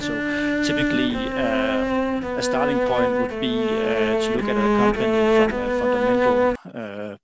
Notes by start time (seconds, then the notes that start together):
0.00 D4
1.13 C4
2.22 B3
3.30 A3
4.40 G#3
4.94 A3
5.50 B3